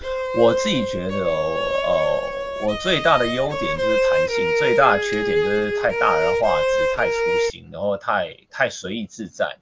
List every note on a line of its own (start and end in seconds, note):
0.02 1.09 C5
1.09 2.68 C#5
2.68 3.48 D#5
3.50 3.77 C#5
3.77 4.28 C5
4.28 4.81 A#4
4.81 5.88 G#4
5.89 6.42 A#4
6.43 6.96 C5
6.97 7.50 A#4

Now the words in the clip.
我自己觉得哦，哦，我最大的优点就是弹性，最大的缺点就是太大而化之，太粗心，然后太太随意自在。